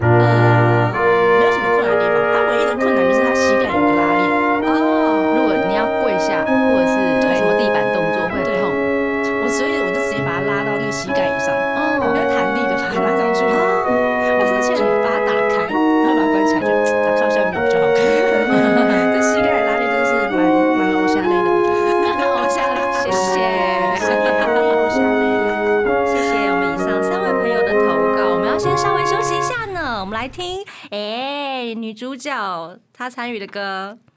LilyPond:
<<
  \new Staff \with { instrumentName = "trumpet" } { \time 4/4 \tempo 4 = 65 ais'4 d''4 ais'4 dis''4 | f''4 g''2 gis''4~ | gis''4 e''2. | gis''4 fis''4 e''4 dis''4 |
e''4 ais''4 gis''4 fis''4~ | fis''4 f''4 fis''4 gis''4~ | gis''4 ais''4 gis''8 fis''4. | f''4 dis''2 cis''4 | }
  \new Staff \with { instrumentName = "horn" } { \time 4/4 f'4 ais'4 d''4 c''4 | ais'2. c''4~ | c''4 gis'2. | cis''2 ais'4 b'4~ |
b'4 ais'4 c''4 cis''4 | dis''4. cis''8 c''8 ais'8 gis'4 | cis''2 c''8 ais'8 gis'4~ | gis'4 ais'4 gis'2 | }
  \new Staff \with { instrumentName = "trombone" } { \time 4/4 d'4 f'4 gis'4 g'4 | f'4 dis'2.~ | dis'4 cis'2. | e'4 cis'4 fis'2 |
gis'4 fis'8 e'8 dis'4 ais'4 | gis'2 fis'4 f'4~ | f'4 fis'8 f'8 dis'2 | cis'4. c'16 ais16 c'4 f'4 | }
  \new Staff \with { instrumentName = "tuba" } { \time 4/4 ais,4 ais2 c'4 | d'4 dis'4 cis'4 c'4 | gis4 cis'2 cis4 | cis'4 ais4 fis4 b4 |
gis4 dis'4 gis4 ais4 | c'4 cis'4 dis'4 f'4 | cis'4 fis4 gis8 ais8 c'8 gis8 | cis'4 fis4 gis4 cis4 | }
>>